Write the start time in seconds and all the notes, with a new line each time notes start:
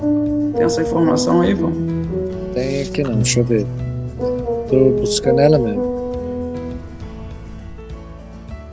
0.00 D4
0.53 A#3
1.04 B3
1.56 E3
2.09 F#3
3.12 B2
4.19 B3
4.44 A#3
4.67 G#3
5.23 A#3
5.74 B3